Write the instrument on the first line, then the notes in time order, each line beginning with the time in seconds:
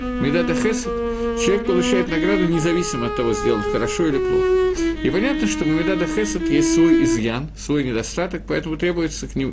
viola
0.00 B3
0.83 A#3
1.65 B3
2.08 D#4
2.53 G#4
4.11 F#4
4.76 E4
4.95 D#4
6.39 E4